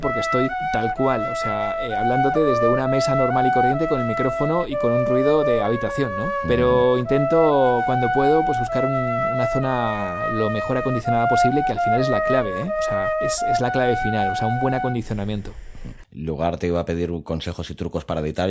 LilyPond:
\new Staff \with { instrumentName = "flute" } { \time 4/4 \tempo 4 = 128 e''4 fis''4 e''2 | fis''4 d''4 e''4 fis''4 | e''2 d''2 | cis''2. e''4 |
fis''2~ fis''8 e''4.~ | e''8 dis''2. f''8~ | f''8 fis''8 f''8 dis''4 cis''8 dis''4~ | dis''8 f''8 fis''2. | }